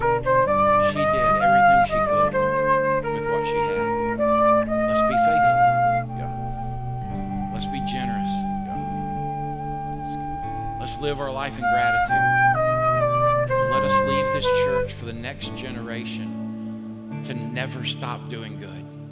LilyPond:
\new Staff \with { instrumentName = "flute" } { \time 4/4 \tempo 4 = 129 ais'8 c''8 d''4 dis''4 f''4 | dis''8 d''8 c''4. ais'4.~ | ais'4 d''4 dis''4 f''4~ | f''4 g''2.~ |
g''1~ | g''1~ | g''4 f''4 g''4 dis''4 | d''4 c''2 b'4 | }